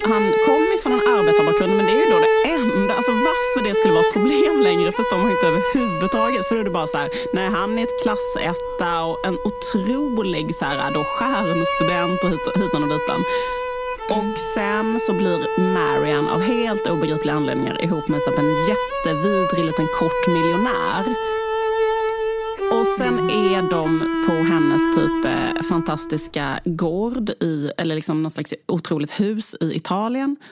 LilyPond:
\new Staff \with { instrumentName = "violin" } { \time 4/4 \tempo 4 = 73 a'4 gis'4 a'4 b'4~ | b'8 a'8 gis'4 b'4 cis''4 | b'1~ | b'4 cis''2 b'4~ |
b'4 a'2.~ | a'2 b'4 cis''4 | b'4. a'2 g'8 | fis'4 e'2. | }